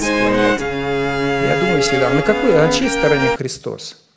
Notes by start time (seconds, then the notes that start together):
0.00 G#3 D#4 C5 G#5
0.33 F#5
0.56 C#3 C#4 G#4 F5
1.69 C#4
2.25 B3
2.82 A#3 A#4 G5